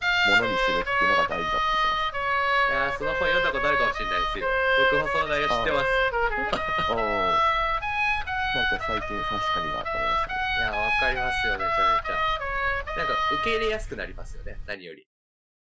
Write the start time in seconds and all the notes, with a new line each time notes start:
0.01 F5
0.41 C5
0.85 C#5
1.30 D#5
2.12 C#5
3.01 C5
3.53 C#5
3.94 D#5
4.40 C5
5.04 C#5
5.24 D#5
5.69 C5
6.11 A#4
6.29 G#4
6.56 D#5
6.96 E5
7.81 G#5
8.26 F#5
8.79 E5
9.00 D#5
9.84 E5
10.28 F#5
10.72 G#5
11.15 F#5
11.59 E5
12.04 D#5
12.39 C#5
12.86 D#5